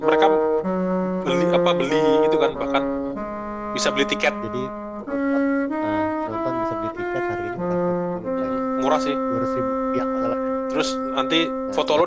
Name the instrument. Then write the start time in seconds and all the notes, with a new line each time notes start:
bassoon
0.01 D#3
0.63 F#3
1.25 F3
1.87 D#3
2.53 C#3
3.14 G#3
5.06 C#4
5.69 D#4
6.30 E4
6.95 F4
7.56 F3
8.23 C4